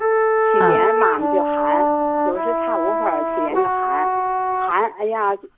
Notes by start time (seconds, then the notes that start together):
0.00 A4
1.19 D4
2.34 E4
3.54 F#4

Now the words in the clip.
七啊点妈妈就喊，有时差五分儿七点就喊，喊，哎呀，